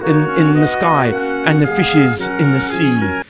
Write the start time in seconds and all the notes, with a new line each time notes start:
0.00 A#3 D#4 F#4 C#5
0.26 C#4
0.53 B3 D#5
1.09 A#3 C#4 F#5
1.62 G#3 B3 G#4 F5
2.16 F#3 C#4 A#4 F#5
2.69 F3 G#4 G#5
3.00 F#3 A#4